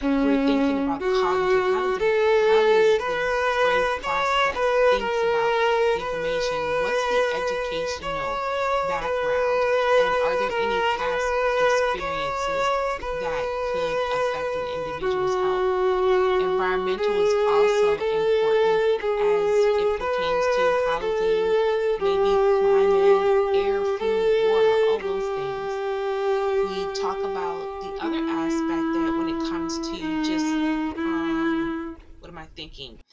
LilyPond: \new Staff \with { instrumentName = "violin" } { \time 4/4 \tempo 4 = 60 cis'4 fis'4 a'4 b'4 | cis''8 b'8 ais'4 b'2 | cis''4 b'4. ais'8 b'4 | cis''4 b'2 fis'4~ |
fis'4 gis'4 a'4 gis'4 | b'4 a'4 g'2 | a'4 g'2. | e'2 dis'4 e'4 | }